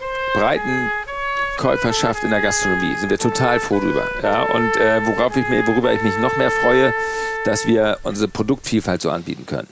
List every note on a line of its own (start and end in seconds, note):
0.00 0.53 C5
0.54 1.06 G#4
1.06 1.59 C#5
1.62 1.88 B4
1.88 2.13 A4
2.13 3.18 G#4
3.19 3.71 A4
3.71 4.22 B4
4.22 5.28 A4
5.29 5.82 G#4
5.82 7.92 A4